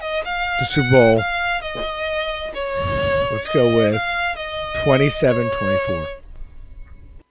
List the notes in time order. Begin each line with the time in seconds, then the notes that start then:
0.00 D#5
0.25 F5
0.70 F#5
1.17 F5
1.61 D#5
2.54 C#5
3.45 D#5
3.92 F5
4.36 D#5
5.28 C#5